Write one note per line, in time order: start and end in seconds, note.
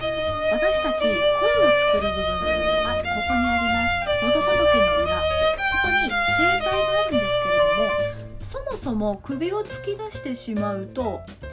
0.00 1.00 D#5
1.00 2.01 D5
2.01 3.02 D#5
3.04 4.06 F5
4.06 5.05 D5
5.05 5.56 D#5
5.58 6.09 G5
6.09 6.60 F5
6.60 7.11 D#5
7.11 8.13 D5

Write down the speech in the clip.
私たち声を作る部分というのがここにあります。喉仏の裏。ここに声帯があるんですけれどもそもそも首を突き出してしまうと